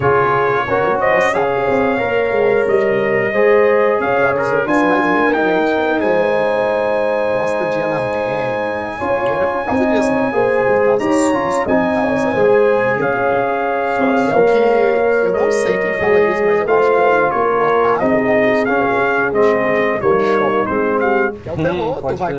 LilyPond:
<<
  \new Staff \with { instrumentName = "trumpet" } { \time 4/4 \tempo 4 = 90 cis''4. dis''8 f''2 | dis''2 f''8 ais'8 gis''4 | g''4 gis''2.~ | gis''1~ |
gis''8 ais''4 gis''2 f''8~ | f''2. dis''4~ | dis''4 f''4 cis''4 dis''4 | f''4 dis''4 cis''4 c''8 f''8 | }
  \new Staff \with { instrumentName = "horn" } { \time 4/4 gis'4 ais'8 c''8 cis''2~ | cis''4 c''4 cis''4 b'8 ais'8~ | ais'4 c''2.~ | c''4. cis''4 dis''8 cis''8 c''8~ |
c''8 cis''4 dis''8 cis''8 c''4 cis''8~ | cis''1~ | cis''4 c''4 ais'4 gis'4~ | gis'2 dis'4. g'8 | }
  \new Staff \with { instrumentName = "trombone" } { \time 4/4 f'4 fis'4 gis'4 ais'4~ | ais'4 gis'2 f'4 | dis'1~ | dis'4. f'4 dis'4 gis'8~ |
gis'8 g'8 f'8 dis'4 gis'4.~ | gis'4. ais'2~ ais'8 | gis'4 f'2 dis'4 | cis'4 c'4 ais4 c'4 | }
  \new Staff \with { instrumentName = "tuba" } { \time 4/4 cis4 cis'4. c'8 ais8 gis8 | g4 gis4 cis'4 d'4 | dis'4 gis2.~ | gis4. cis'4 c'4 ais8 |
gis8 dis'8 cis'8 c'4 gis4 cis'8~ | cis'4 c'8 ais4. gis8 fis8 | gis4 a4 ais4 c'4 | cis'4 gis4 g4 gis4 | }
>>